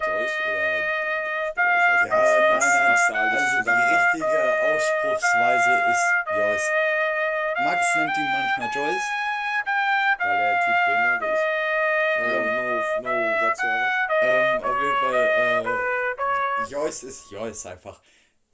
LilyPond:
\new Staff \with { instrumentName = "trumpet" } { \time 4/4 \tempo 4 = 115 dis''2. f''4 | dis''4 f''4 fis''4 f''4 | dis''2 f''2 | dis''2~ dis''8 f''4 g''8~ |
g''8 gis''2 g''4 f''8~ | f''4. dis''2~ dis''8~ | dis''4 e''4 fis''4 dis''4 | cis''4 dis''4 b'4 cis''4 | }